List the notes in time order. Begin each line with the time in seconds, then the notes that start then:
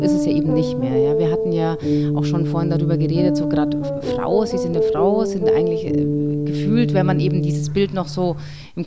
0.00 D4
0.47 B3
0.79 C4
0.91 A3
1.82 D3
3.14 D4
3.80 C#4
4.05 B3
4.28 A#3
4.49 B3
4.73 A3
4.95 G3
5.40 A3
5.86 D3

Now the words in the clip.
ist es ja eben nicht mehr. Ja. Wir hatten ja auch schon vorhin darüber geredet, so gerade Frau, sie sind eine Frau, sind eigentlich äh, gefühlt, wenn man eben dieses Bild noch so im